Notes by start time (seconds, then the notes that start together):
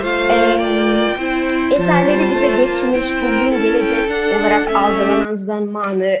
0.00 A3 F4 C5 F5
0.57 A#3 D5 G5
1.16 C4 E4 C5
1.76 F3 F4 A5
2.05 G3
2.33 A3
2.62 A#3
2.93 C4 E4 G5
3.23 A#4
3.50 C#4 A4 A5
3.80 G5
4.07 D4 F#5
4.67 A3 C#4 E5
4.95 G4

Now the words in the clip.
E, eserleri bize geçmiş, bugün, gelecek olarak algılanan zamanı